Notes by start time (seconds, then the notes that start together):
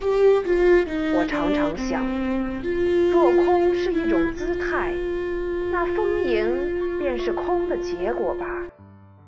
0.00 G4
0.45 F4
0.86 D#4
1.30 D4
1.76 C4
2.63 F4
3.92 E4
4.36 F4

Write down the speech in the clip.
我常常想，若空是一种姿态，那丰盈便是空的结果吧。